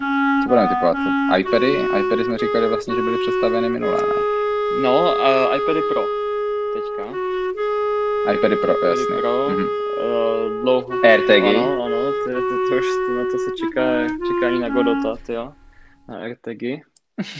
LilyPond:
\new Staff \with { instrumentName = "clarinet" } { \time 4/4 \tempo 4 = 127 cis'4 b4 cis'4 fis'4~ | fis'4 gis'4 fis'2 | gis'1~ | gis'2. fis'4 |
gis'1~ | gis'2. fis'4~ | fis'4 gis'4 fis'2~ | fis'8. e'16 dis'4 f'4 cis'4 | }